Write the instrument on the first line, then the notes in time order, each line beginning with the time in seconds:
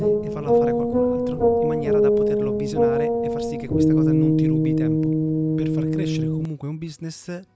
tuba
0.00 G#3
0.46 A#3
0.92 B3
1.40 A#3
1.84 G#3
2.75 A#3
3.70 D#3